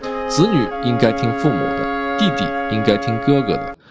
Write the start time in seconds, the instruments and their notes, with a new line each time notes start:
0.00 bassoon C4, clarinet G#4, oboe D#5, flute G#5
0.69 bassoon C#4, oboe C#5, flute F5